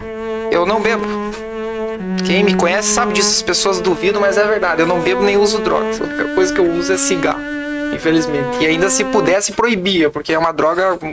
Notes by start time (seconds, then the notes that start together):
0.00 A3
0.69 G#3
1.33 A3
1.98 F#3
2.68 G#3
3.33 A3
4.67 B3
5.34 A3
5.98 D4
6.66 C#4
7.32 D4
8.00 B3
8.67 C4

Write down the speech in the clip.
Eu não bebo. Quem me conhece sabe disso. As pessoas duvidam, mas é verdade. Eu não bebo nem uso drogas. A única coisa que eu uso é cigarro. Infelizmente. E ainda se pudesse, proibia, porque é uma droga